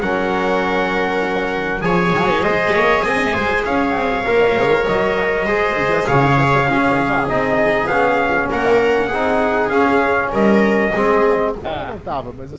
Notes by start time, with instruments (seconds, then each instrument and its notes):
0.00 double bass F#3, trombone C#4, viola A#4, trumpet F#5
1.81 double bass F3, trombone G#4, viola C#5, trumpet G#5
2.13 double bass F#3
2.42 double bass G#3, viola C5, trumpet D#5
2.74 double bass A#3, viola C#5
3.01 double bass C4, viola D#5, trumpet G#5
3.33 double bass G#3, viola C5
3.65 double bass C#4, viola C#5, trumpet F5
3.94 double bass C4
4.24 double bass A#3, trombone A#4
4.56 double bass G#3
4.87 double bass F#3, trumpet D#5
5.45 double bass G#3, trombone G#4, viola C5
6.06 double bass C#3, viola C#5, trumpet F5
6.67 trombone C#4, double bass C#4, viola G#4
7.28 double bass C4, trombone D#4, trumpet D#5
7.86 double bass B3, trombone C#4, trumpet F5
8.50 double bass A#3, viola A#4, trumpet F#5
9.07 double bass C4, trombone D#4, viola G#4
9.69 trombone C#4, double bass C#4, trumpet F5
10.32 double bass G3, viola A#4, trumpet D#5
10.91 double bass G#3, trombone C4, viola G#4